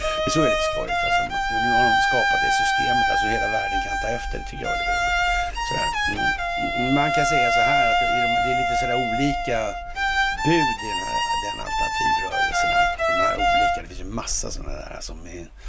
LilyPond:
\new Staff \with { instrumentName = "violin" } { \time 4/4 \tempo 4 = 139 dis''2 f''4 g''4~ | g''1~ | g''2~ g''8. f''4~ f''16~ | f''8. ais''4 gis''8 g''8 f''4~ f''16~ |
f''1~ | f''2. g''4 | a''4 ais''2 a''4~ | a''8 g''8 f''4 e''4 f''4 | }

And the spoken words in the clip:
Det såg jag lite skojigt alltså. Jo, nu har de skapat det systemet, alltså hela världen kan ta efter. Det tycker jag var lite roligt. Sådär. Mm. mm man kan säga så här att det är lite sådär olika bud i den här den alternativrörelserna. De här olika, det finns ju massa sådana där som är